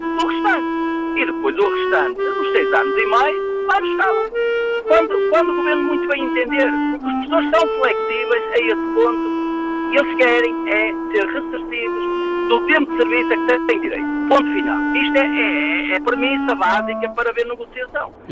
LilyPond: \new Staff \with { instrumentName = "clarinet" } { \time 4/4 \tempo 4 = 112 e'2. fis'4 | g'2. f'8 a'8 | ais'4 a'8 g'8 f'4. e'8 | d'4 c'8 d'8 a'2 |
e'1~ | e'2 f'2 | e'2 d'2~ | d'2 cis'4 a4 | }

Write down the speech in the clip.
do restante. E depois o restante, os 6 anos e meio, vai buscá-lo quando, quando o governo muito bem entender, porque as pessoas são flexíveis a esse ponto eles querem é ser ressarcidos do tempo de serviço a que têm direito. Ponto final. Isto é, é, é a premissa básica para haver negociação.